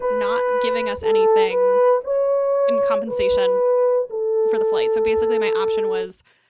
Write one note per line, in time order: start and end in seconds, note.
0.00 1.00 B4
1.02 1.49 A4
1.49 2.00 B4
2.03 3.05 C#5
3.07 4.09 B4
4.10 6.10 A4